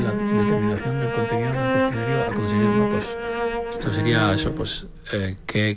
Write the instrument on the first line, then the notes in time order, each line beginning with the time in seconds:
cello
0.00 G#3
0.80 A#3
1.54 C4
1.93 A#3
2.31 G#3
3.03 A#3
3.83 D#3